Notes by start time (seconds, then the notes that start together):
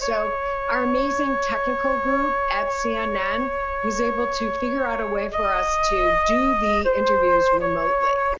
0.00 C#5
5.31 D#5
6.84 C5
7.60 C#5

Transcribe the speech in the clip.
So our amazing technical group at cnn was able to figure out a way for us to do the interviews remotely.